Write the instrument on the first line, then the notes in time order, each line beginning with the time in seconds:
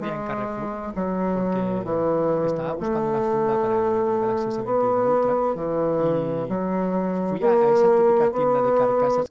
bassoon
0.00 G#3
0.95 F#3
1.84 E3
2.80 A3
4.65 B3
5.55 E3
6.48 F#3
7.40 A#3
8.31 B3